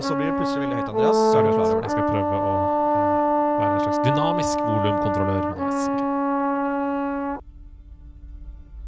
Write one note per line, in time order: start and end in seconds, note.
0.00 0.90 C#4
0.90 1.83 A3
1.86 5.55 D4
5.55 7.40 C#4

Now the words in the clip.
og så blir det plutselig veldig høyt, Andreas. Så er du klar over det. Jeg skal prøve å eh, være en slags dynamisk volumkontrollør underveis. Ok.